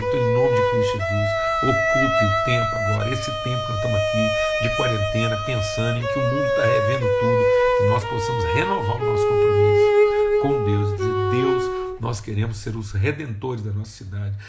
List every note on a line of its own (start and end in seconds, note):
0.00 0.99 B4
0.99 2.99 E5
2.99 5.99 D#5
6.01 7.00 C#5
7.00 8.00 B4
8.01 8.98 A#4
8.98 10.97 G#4
10.97 11.97 F#4